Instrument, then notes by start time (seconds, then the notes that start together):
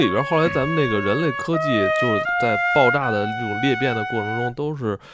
trumpet
0.00 C#5
1.52 D#5
2.24 F5
3.01 F#5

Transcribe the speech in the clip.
里边后来咱们那个人类科技就是在爆炸的这种裂变的过程中，都是